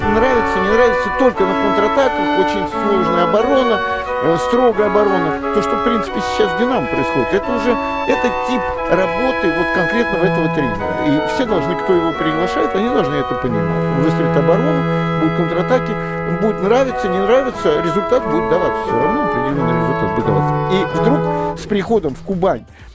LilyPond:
<<
  \new Staff \with { instrumentName = "oboe" } { \time 4/4 \tempo 4 = 89 d''2 e''4 fis''4 | e''4 fis''4 dis''4 cis''4 | e''4 fis''4 gis''4 a''4~ | a''4 gis''2. |
fis''4 e''2 dis''4 | e''1~ | e''4 dis''4 e''4 cis''4 | d''4 cis''4 b'2 | }
  \new Staff \with { instrumentName = "saxophone" } { \time 4/4 a'4 b'4 a'2~ | a'8 b'8 cis''4 b'4 gis'4 | cis''4 b'2 cis''4 | b'1~ |
b'8 a'8 gis'4 cis''4 b'4~ | b'1~ | b'2. a'4~ | a'8 gis'8 a'2 gis'4 | }
  \new Staff \with { instrumentName = "trombone" } { \time 4/4 fis'2 e'4 d'4 | cis'4 fis'2 e'8 fis'8 | gis'4 fis'4 e'2 | fis'4 e'2. |
dis'4 e'4 fis'2 | gis'1~ | gis'4 fis'4 e'2 | d'4 e'4 fis'4 e'8 d'8 | }
  \new Staff \with { instrumentName = "double bass" } { \time 4/4 d'8 cis'8 b4 cis'4 d'4 | a4 ais4 b4 cis'4~ | cis'4 dis'4 e'8. dis'16 cis'4 | dis'4 e'2 e4 |
b4 cis'8 b8 ais4 b4 | e1~ | e4 b4 gis4 a8 gis8 | fis4 e4 d4 e4 | }
>>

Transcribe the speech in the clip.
нравиться, не нравится только на контратаках, очень сложная оборона, э, строгая оборона. То, что, в принципе, сейчас в «Динамо» происходит, это уже это тип работы вот конкретного этого тренера. И все должны, кто его приглашает, они должны это понимать. Он выстроит оборону, будут контратаки, будет нравиться, не нравится, результат будет даваться все равно, определенный результат будет даваться. И вдруг с приходом в Кубань